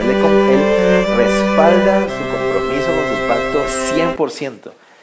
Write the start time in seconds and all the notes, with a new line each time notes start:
0.00 G3 G4 B4 D5
0.53 A4 C5
0.77 F#3
1.03 G3 G4 B4
2.06 C3 C5 E5
3.67 C4